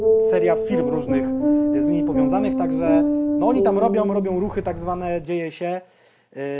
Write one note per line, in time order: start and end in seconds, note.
0.00 0.70 A3
0.70 1.05 B3
1.07 1.40 C4
1.40 2.10 D4
2.12 2.83 C4
2.85 3.54 D4
3.54 4.25 G3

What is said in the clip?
seria firm różnych y, z nimi powiązanych, także no oni tam robią, robią ruchy tak zwane, dzieje się.